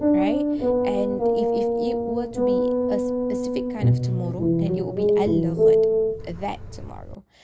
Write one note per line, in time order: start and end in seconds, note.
0.00 0.58 D4
0.61 1.19 B3
1.19 2.35 A#3
2.35 3.80 B3
3.81 4.38 B2
4.38 4.67 E3
4.67 4.96 F#3
4.96 5.25 G#3
5.26 5.55 E3
5.57 6.15 A3